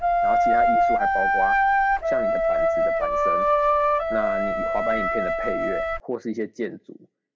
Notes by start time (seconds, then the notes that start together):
0.00 F5
0.98 G5
2.01 E5
3.00 D5
3.99 E5